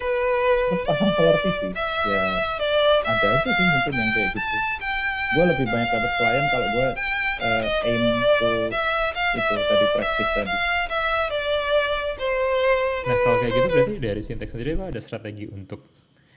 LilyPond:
\new Staff \with { instrumentName = "violin" } { \time 4/4 \tempo 4 = 138 b'2 d''2 | e''2 d''4 e''4 | f''4 g''4 a''4 g''4~ | g''4 f''2. |
g''4 f''8 dis''8 d''2 | e''4 f''8 e''8 d''4 e''4 | f''4 e''4 d''2 | c''2 b'4 c''8 b'8 | }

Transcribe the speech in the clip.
Terus pasang solar PV, ya ada aja sih mungkin yang kayak gitu. Gue lebih banyak dapat klien kalau gue uh, aim to itu tadi prestis tadi. Nah kalau kayak gitu berarti dari Sintex sendiri lo ada strategi untuk